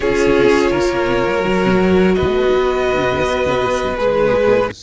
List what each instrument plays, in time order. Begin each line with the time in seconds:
0.00 cello C#4, viola F4, violin G#4 C#5
0.71 cello A#3, violin A#4
1.41 cello F#3, viola F#4
2.14 cello B3, violin B4 D#5
3.97 cello G#3, viola G#4, violin B4